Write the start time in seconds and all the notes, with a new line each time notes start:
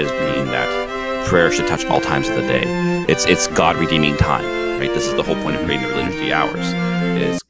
0.00 C4 G4 C5 E5
0.45 B3 D5 F5
0.86 C4 C5 E5
1.31 D4 F4 F5
1.57 B4
1.75 C4 E4 C5 G5
1.97 A#3
2.23 A3
2.39 G3
2.62 F3 F4 A5
3.04 B3 D5 G5
3.10 G4
3.50 C4 C5 E5
4.14 A#3
4.38 A3 F4 F5
4.79 A#3 A#4 D5
5.02 G#3
5.23 G3 D#4 D#5
5.48 D#3
5.66 A#3 F5
5.91 D4
6.10 D#3 D#4 G5
6.34 D4
6.52 F3 C4 F5
6.75 A#3
6.99 C4 A4
7.19 D#5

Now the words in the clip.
is being mm-hmm. that prayer should touch all times of the day it's it's mm-hmm. god redeeming time right this is the whole point mm-hmm. of praying the mm-hmm. liturgy hours is